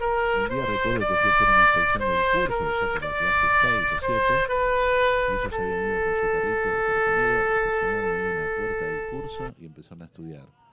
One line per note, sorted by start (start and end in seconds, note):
0.00 0.49 A#4
0.49 0.99 C5
1.00 1.99 D5
1.99 2.49 C5
2.49 2.99 A#4
3.01 4.01 D5
4.01 4.48 C5
4.48 5.48 B4
5.51 9.50 A4